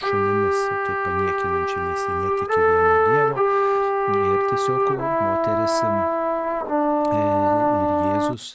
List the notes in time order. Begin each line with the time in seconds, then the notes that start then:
0.02 G4
2.48 A4
3.36 G4
4.98 E4
6.68 D4